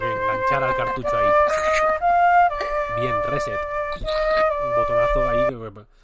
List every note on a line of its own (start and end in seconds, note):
0.00 1.00 C5
1.03 1.48 D5
1.48 1.98 D#5
2.00 2.49 F5
2.49 3.99 D5
4.03 4.50 D#5
4.50 5.49 D5